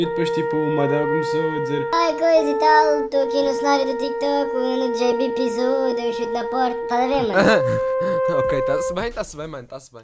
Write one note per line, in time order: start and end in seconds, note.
0.01 2.35 A#4
2.35 3.11 A4
3.11 7.39 A#4
7.39 8.95 C5